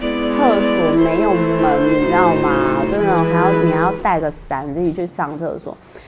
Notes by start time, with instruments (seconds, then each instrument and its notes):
0.00 cello G#3, viola B3, violin E4 D5
0.98 viola E3, cello A3, violin C5
1.97 cello A2, viola F#3, violin D#4
2.94 cello E3, viola G#3, violin E4 B4